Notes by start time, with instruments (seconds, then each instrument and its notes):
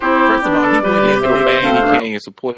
0.00 bassoon C4, clarinet E4, oboe G4, flute C5
0.41 bassoon B3, clarinet D4, flute D5
0.61 oboe A4
0.82 bassoon G3, clarinet G4, oboe B4
1.20 bassoon C4, oboe C5, flute E5
1.62 bassoon A3, clarinet C4, flute F5
1.80 clarinet D4